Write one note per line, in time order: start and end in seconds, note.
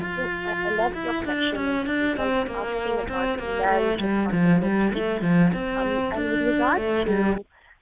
0.00 0.92 F4
0.93 1.24 E4
1.24 1.55 D4
1.55 1.86 C#4
1.86 2.17 D4
2.17 2.46 C4
2.46 3.07 A#3
3.08 3.38 C4
3.38 3.68 A#3
3.68 3.98 A3
3.99 4.29 G3
4.32 4.62 F3
4.62 4.92 G3
4.93 5.21 A3
5.21 5.52 F3
5.53 6.14 C4
6.15 6.76 D4
6.76 7.06 A3
7.07 7.37 G3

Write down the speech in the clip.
I, I loved your question in, in terms of asking about the man's responsibility. Um, and with regard to